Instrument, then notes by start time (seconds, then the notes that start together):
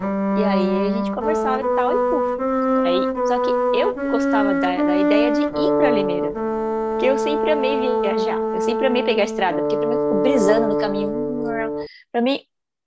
bassoon
0.00 G3
1.20 A3
1.60 B3
2.37 C4
3.14 B3
3.95 C#4
4.75 D4
5.51 D3
6.34 A3
9.47 D3